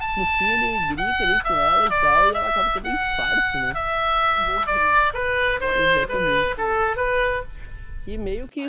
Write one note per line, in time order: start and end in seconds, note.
0.00 0.93 A5
0.97 1.44 F#5
1.44 1.90 E5
1.90 2.33 D5
2.33 2.79 E5
2.84 3.74 F#5
3.74 4.66 E5
4.66 5.13 D5
5.13 5.60 B4
5.60 6.07 C5
6.08 6.55 B4
6.57 6.96 A4
6.96 7.43 B4